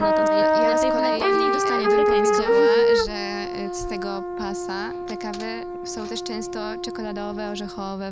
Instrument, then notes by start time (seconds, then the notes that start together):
trombone
0.00 D#4
1.22 G4
1.83 G#4
2.44 A#4
3.06 F4